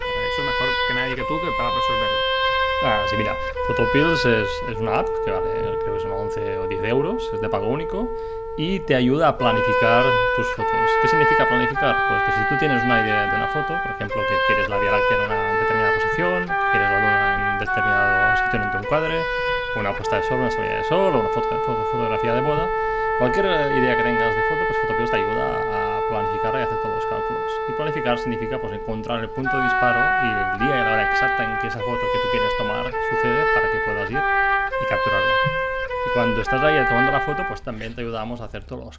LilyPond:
\new Staff \with { instrumentName = "oboe" } { \time 4/4 \tempo 4 = 51 b'4 c''2 b'4 | a'1 | b'4 a'4 g'2 | c''8 b'8 a'4 g'4 fis'4 |
b'4 a'2.~ | a'1~ | a'4 fis'4 g'4 b'4 | a'4 g'8 c''4 b'8 g'4 | }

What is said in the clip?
Para eso mejor que nadie que tú que para resolverlo. Ah, sí, mira, Photopills es, es una app que vale, creo que son 11 o 10 euros, es de pago único y te ayuda a planificar tus fotos. ¿Qué significa planificar? Pues que si tú tienes una idea de una foto, por ejemplo, que quieres la Vía Láctea en una determinada posición, que quieres la Luna en un determinado sitio en un cuadre, una puesta de sol, una salida de sol, o una foto, fotografía de boda, cualquier idea que tengas de foto, pues Photopills te ayuda a planificar y hacer todos los cálculos. Y planificar significa pues encontrar el punto de disparo y el día y la hora exacta en que esa foto que tú quieres tomar sucede para que puedas ir y capturarla. Y cuando estás ahí tomando la foto, pues también te ayudamos a hacer todos los